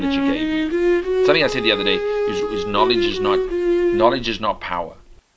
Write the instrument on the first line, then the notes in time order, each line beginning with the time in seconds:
viola
0.00 C#4
0.34 D#4
0.70 F4
1.03 F#4
1.39 G#4
2.77 F#4
2.93 F4
3.13 F#4
3.49 F4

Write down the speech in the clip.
that you gave me? Something I said the other day is, is knowledge is not knowledge is not power